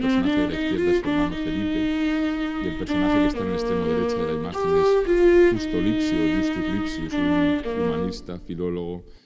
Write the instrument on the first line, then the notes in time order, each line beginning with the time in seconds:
viola
0.00 C4
0.24 D4
0.51 D#4
0.76 F4
1.04 D4
1.30 D#4
2.88 D4
3.34 A#3
4.53 G4
5.05 F4
5.54 D#4
7.11 D4
7.64 A#3